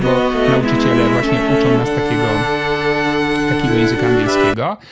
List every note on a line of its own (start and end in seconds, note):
0.00 1.21 B3
0.00 0.32 B3
0.00 0.62 F#4
0.00 0.62 D#5
0.32 0.61 A3
0.61 1.19 G#3
0.61 1.24 E4
0.61 1.84 E5
1.19 1.80 A3
1.19 1.82 C#4
1.26 4.26 A4
1.81 3.93 D3
1.81 3.64 D4
1.81 4.25 F#5
3.66 3.96 E4
3.95 4.54 D4
3.95 4.23 F#4
4.23 4.54 G4
4.23 4.54 B4
4.23 4.54 E5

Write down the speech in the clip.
bo nauczyciele właśnie uczą nas takiego takiego języka angielskiego,